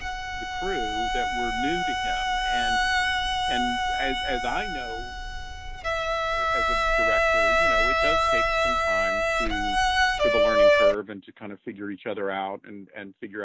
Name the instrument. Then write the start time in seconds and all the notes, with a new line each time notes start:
violin
0.00 F#5
5.83 E5
9.50 F#5
10.19 D5